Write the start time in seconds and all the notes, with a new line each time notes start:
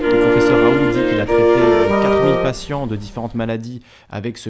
0.00 A#2 D4 F4 A#4
0.93 D#4 C5
1.26 A#3 F4 A#4 D5
1.59 A3
1.87 G3 G4 D#5
2.20 F3